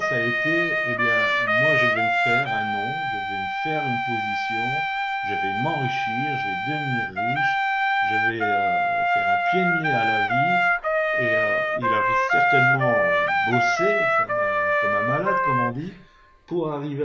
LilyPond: \new Staff \with { instrumentName = "trumpet" } { \time 4/4 \tempo 4 = 122 dis''2 d''4 dis''4 | f''4 g''2.~ | g''1~ | g''2~ g''8 f''8 g''4~ |
g''4 f''2. | g''4 f''4 dis''2 | c''4 f''4 d''4 g''8 f''8 | e''4 d''2 c''4 | }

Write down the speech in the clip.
ça a été, eh bien, moi, je vais me faire un nom, je vais me faire une position, je vais m'enrichir, je vais devenir riche, je vais euh, faire un pied de nez à la vie, et euh, il avait certainement bossé comme un, comme un malade, comme on dit, pour arriver